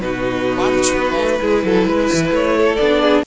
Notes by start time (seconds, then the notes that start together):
0.00 B2 D#4 F#4 B4
0.93 B3
1.16 A3
1.39 G#3 E4 G#4
1.64 F#3 A4
1.86 G#3 B4
2.12 E3
2.30 A3 C#5
2.56 A4
2.76 B3 D4 D5
3.01 G#4